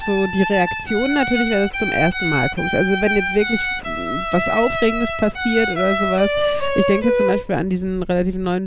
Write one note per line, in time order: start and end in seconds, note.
0.00 0.85 A5
0.85 1.70 F#5
1.73 2.11 G5
2.11 2.54 F#5
2.56 3.38 G5
3.38 3.80 F#5
3.83 5.32 E5
5.34 5.75 F#5
5.75 6.17 E5
6.17 6.59 D5
6.59 7.01 C#5
7.01 7.44 B4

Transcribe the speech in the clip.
so die Reaktionen natürlich, wenn du es zum ersten Mal guckst. Also wenn jetzt wirklich mm, was Aufregendes passiert oder sowas. Ich denke jetzt zum Beispiel an diesen relativ neuen